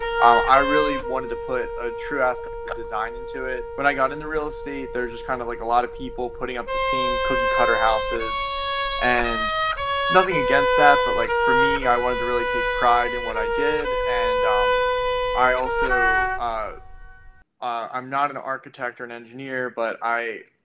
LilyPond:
\new Staff \with { instrumentName = "oboe" } { \time 4/4 \tempo 4 = 117 ais'4 c''4 ais'2~ | ais'1~ | ais'1~ | ais'4 c''2. |
cis''2 dis''4 cis''4 | b'2 ais'4 b'4~ | b'2 ais'4 b'4~ | b'2~ b'8 ais'8 fis'4 | }